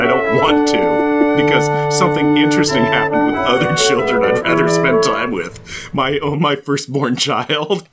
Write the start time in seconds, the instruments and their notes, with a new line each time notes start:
0.00 tuba C#4, trombone F#4, horn A4, trumpet E5
0.24 trombone E4
0.45 tuba D4, trombone D4, trumpet F#5
1.35 tuba D3
2.20 tuba D4
2.67 tuba C#4, trombone E4, trumpet A5
3.08 trombone D4, tuba D4, trumpet F#5
3.33 tuba C#4, trombone E4
3.56 tuba B3, trombone F#4, horn D5
3.76 tuba A3, horn C#5
3.97 tuba G#3, trombone B3, horn B4, trumpet E5
4.21 tuba F#3, horn A4, trumpet D5
4.41 tuba E3, trombone E4, horn G#4, trumpet C#5
4.65 trumpet D5
4.87 tuba A3, horn A4, trumpet C#5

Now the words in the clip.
I don't want to because something interesting happened with other children I'd rather spend time with. My oh, my firstborn child.